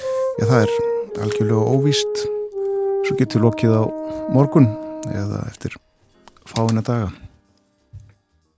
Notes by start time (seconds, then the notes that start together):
0.00 C5
0.34 A#4
1.08 G#4
2.51 G4
3.23 D#4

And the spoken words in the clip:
já það er algjörlega óvíst, svo getur lokið á morgun eða eftir fáina daga.